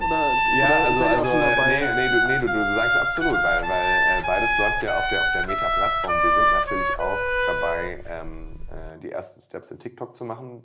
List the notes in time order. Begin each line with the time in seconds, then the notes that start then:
0.00 A5
1.23 G#5
1.81 F#5
2.46 F5
3.20 F#5
3.33 F5
3.62 A5
4.23 G#5
4.87 F#5
5.47 E5
6.07 D5
6.66 C#5
6.99 B4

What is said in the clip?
Oder, ja, oder also, also nee, nee, du, nee du, du sagst absolut, weil, weil äh, beides läuft ja auf der, auf der Meta-Plattform. Wir sind natürlich auch dabei, ähm, äh, die ersten Steps in TikTok zu machen.